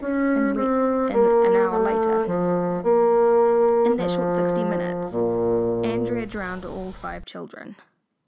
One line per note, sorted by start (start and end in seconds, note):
0.00 0.55 C#4
0.55 1.12 C4
1.12 1.69 A#3
1.70 2.26 A3
2.26 2.83 F3
2.83 3.96 A#3
3.97 5.10 F3
5.10 6.23 A#2